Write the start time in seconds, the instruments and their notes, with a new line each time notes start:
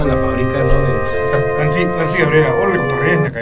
0.00 tuba C4, trombone G4, horn C5, trumpet D#5
0.56 tuba A#3
1.08 tuba A3, trombone F4
2.19 tuba A#3, horn A#4, trumpet D5
2.74 tuba B3, horn G#4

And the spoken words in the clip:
de la fábrica, ¿no? De, Nancy, Nancy Gabriela, órale, cotorreen acá